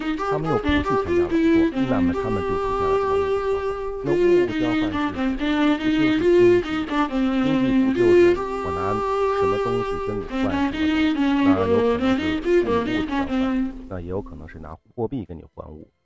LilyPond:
\new Staff \with { instrumentName = "viola" } { \time 4/4 \tempo 4 = 140 dis'8 g'8 gis'8 d'8 g'8 f'8 e'4 | c'4 g'2.~ | g'4. f'4 dis'4 d'8 | c'8 d'4 dis'4 f'4 dis'8 |
d'8 c'2 f'4 g'8~ | g'1 | c'8 cis'8 dis'4 cis'4 ais4 | c'8 dis'8 f'8 ais8 dis'8 cis'8 c'4 | }